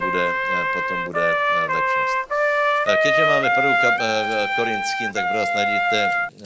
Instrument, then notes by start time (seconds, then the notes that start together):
trumpet
0.00 C5
1.13 D5
1.68 C5
2.30 D5
2.85 D#5
3.42 F5
3.98 G5
5.15 F5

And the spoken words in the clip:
bude, potom bude večnost. Keďže máme kap, Korinským, tak prosím, najdíte,